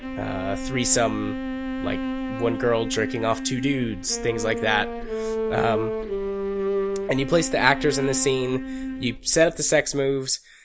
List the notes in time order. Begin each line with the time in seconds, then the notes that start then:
0.00 C4
4.09 A#3
5.07 A3
6.08 G3
7.12 C4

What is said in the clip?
uh, threesome, like one girl jerking off two dudes, things like that. Um, and you place the actors in the scene, you set up the sex moves,